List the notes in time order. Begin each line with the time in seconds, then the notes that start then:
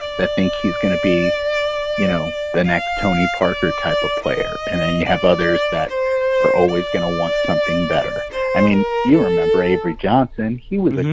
0.00 D5
2.64 F5
3.41 D5
4.23 D#5
5.06 D5
5.89 C5
6.68 D5
8.31 C5
8.71 A#4
9.13 A4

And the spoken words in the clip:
that think he's going to be you know, the next Tony Parker type of player. And then you have others that are always going to want something better. I mean, you remember Avery Johnson. He was mm-hmm.